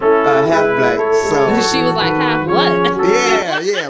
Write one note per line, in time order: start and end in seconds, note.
0.00 0.50 A3
0.00 0.49 C#4
0.00 0.97 E4
0.00 0.50 A4
0.51 0.96 G#3
0.51 1.49 E4
0.51 0.98 B4
0.96 1.21 A3
0.96 2.44 A4
0.96 1.96 C#5
1.24 1.47 G#3
1.47 1.71 F#3
1.47 2.47 F#4
1.71 1.95 E3
1.98 2.45 D#3
1.98 2.47 B4
2.45 2.92 F3
2.45 3.42 C#4
2.45 2.94 G#4
2.45 2.96 C#5
2.92 3.41 F#3
2.92 3.42 F#4
2.92 3.42 A4